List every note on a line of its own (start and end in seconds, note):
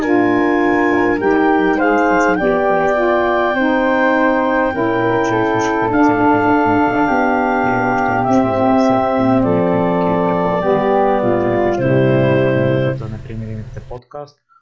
0.00 1.20 D4
0.00 1.17 F4
0.00 1.76 A#4
0.00 1.18 G#5
1.17 2.39 D#4
1.17 1.76 G4
1.17 1.79 G5
1.76 2.37 G#4
1.76 2.35 C5
1.76 2.35 F5
2.35 3.53 B3
2.35 2.94 G4
2.35 3.55 D5
2.35 5.88 G5
2.94 3.53 F4
3.53 4.71 C4
3.53 4.72 D#4
3.53 4.72 C5
4.72 5.89 C#4
4.72 5.90 E4
4.72 5.31 A#4
5.31 7.07 A4
5.89 7.06 D4
5.89 8.25 D4
5.89 8.24 F5
7.07 8.26 B3
7.07 9.42 G4
8.24 10.59 C4
8.24 9.43 C4
8.24 9.41 E5
9.42 10.60 F3
9.42 10.61 A4
9.42 11.77 D5
10.59 11.77 G3
10.59 11.76 B3
10.59 11.20 G4
11.22 11.80 F4
11.77 12.95 C3
11.77 12.95 G3
11.77 12.98 E4
11.77 12.95 C5